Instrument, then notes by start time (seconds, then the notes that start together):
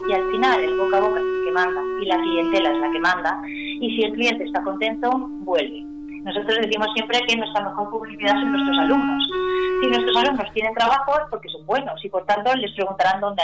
clarinet
0.00 F#4
2.06 E4
3.09 D4
8.22 C#4
9.29 F#4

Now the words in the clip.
Y al final el boca a boca es el que manda y la clientela es la que manda. Y si el cliente está contento, vuelve. Nosotros decimos siempre que nuestra mejor publicidad son nuestros alumnos. Si nuestros alumnos tienen trabajo es porque son buenos y por tanto les preguntarán dónde